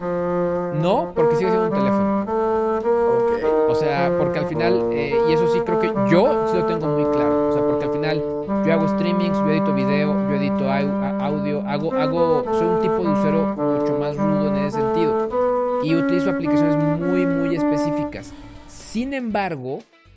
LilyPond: \new Staff \with { instrumentName = "bassoon" } { \time 4/4 \tempo 4 = 106 f2 ais8 a8 g4 | a4 ais4 dis4 f4 | ais,4 ais4 a8 g8 a4 | d2. g4~ |
g1~ | g4 c'8 b8 a4 g4 | d4 g4 a4 b4 | cis'4 d'4 cis'4 d'4 | }